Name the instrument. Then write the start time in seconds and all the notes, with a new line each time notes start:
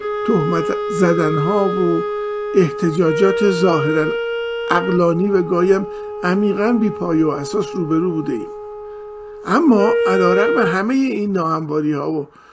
clarinet
0.00 G#4
3.00 A#4
5.00 G#4
9.75 A#4